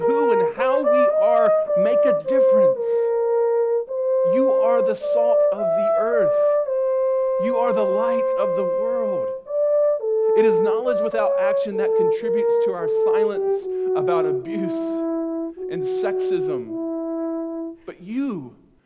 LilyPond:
\new Staff \with { instrumentName = "horn" } { \time 4/4 \tempo 4 = 108 ais'4 c''8 d''8 dis''4 d''4 | c''4 ais'2 c''4~ | c''4 d''4 e''4 d''4 | c''1~ |
c''4 d''4 a'4. d''8 | cis''4 a'4 ais'4 a'4 | g'8 fis'4. e'2 | fis'2 e'2 | }